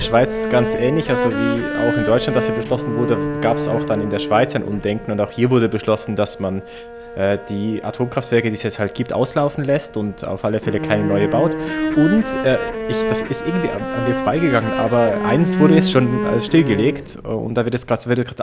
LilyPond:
\new Staff \with { instrumentName = "cello" } { \time 4/4 \tempo 4 = 113 a2 b8 cis'8 d'4 | a4 d2.~ | d4 ais2.~ | ais1~ |
ais1 | dis2 dis'8 d'8 c'8 ais8 | a4 ais4 c'4 cis'8 c'8 | ais8 gis8 fis4 gis4 cis4 | }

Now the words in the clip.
Schweiz ganz ähnlich, also wie auch in Deutschland, dass sie beschlossen wurde, gab es auch dann in der Schweiz ein Umdenken und auch hier wurde beschlossen, dass man äh, die Atomkraftwerke, die es jetzt halt gibt, auslaufen lässt und auf alle Fälle keine neue baut. Und äh, ich, das ist irgendwie an, an, mir vorbeigegangen, aber eins wurde jetzt schon äh, stillgelegt und da wird jetzt gerade